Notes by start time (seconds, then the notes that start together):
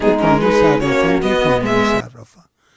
0.00 G#3 B3 D#4 G#4
0.18 C#4 A#4
0.40 D#4 G#4 B4
0.79 A#3 C#4 F#4 C#5
1.20 B3 D#5
1.61 G#3 G#4 E5